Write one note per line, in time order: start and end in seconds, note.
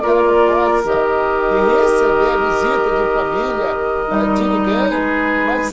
0.00 0.84 A#3
0.00 0.83 F4
0.00 4.88 A#4
0.00 0.81 D5
0.83 4.08 D#3
0.83 4.07 G4
0.83 4.89 D#5
4.07 4.91 G3
4.07 5.70 D#4
4.89 5.71 G#3
4.89 5.70 G#4
4.89 5.70 B4